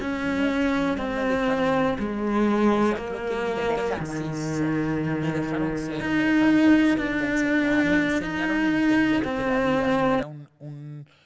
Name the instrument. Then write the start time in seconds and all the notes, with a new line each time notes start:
cello
0.00 C#4
0.97 C4
1.98 G#3
2.96 A#3
4.00 D#3
6.00 D#4
6.97 D4
8.21 D#4
9.24 C4